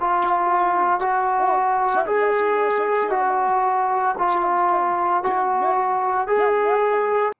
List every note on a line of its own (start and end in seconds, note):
0.00 1.00 F4
1.00 2.05 F#4
2.06 3.10 G#4
3.10 4.15 F#4
4.18 5.23 F4
5.23 6.27 F#4
6.27 7.32 G#4